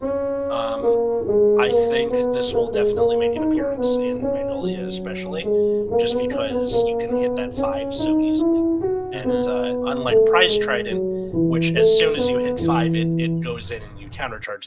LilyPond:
\new Staff \with { instrumentName = "tuba" } { \time 4/4 \tempo 4 = 143 cis'2 ais4 gis4 | ais4 b4 ais8 gis8 ais4 | dis'8 cis'8 b4 cis'4 fis4~ | fis4 gis4 ais8 b8 cis'8 b8 |
ais4 b4 cis'4 dis'4 | e'4 fis'4 b2 | a4 gis4 fis4 e4 | a4 b4 e2 | }